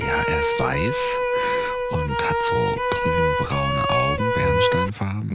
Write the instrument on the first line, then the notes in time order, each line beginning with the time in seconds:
violin
0.00 A#4
0.71 B4
2.08 A#4
2.76 B4
3.50 C#5
4.18 B4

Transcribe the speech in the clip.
Ja, er ist weiß und hat so grün-braune Augen, Bernsteinfarben, mhm.